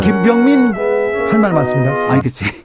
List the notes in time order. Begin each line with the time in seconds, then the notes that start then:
0.00 F#3 C#4 A#4 F#5
0.72 G#3 B3 G#4 E5
1.12 A#3 C#4
1.49 B3 D#4 F#4 D#5
1.87 F4 G#4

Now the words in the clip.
김병민 할 말 많습니다. 아니 그 제,